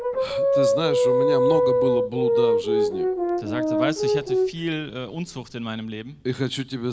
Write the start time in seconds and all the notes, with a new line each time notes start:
0.00 B4
0.14 C5
0.27 C#5
0.80 B4
2.12 A#4
2.64 G#4
2.91 F#4
3.16 F4
3.44 D#4
3.96 G#4
4.26 F#4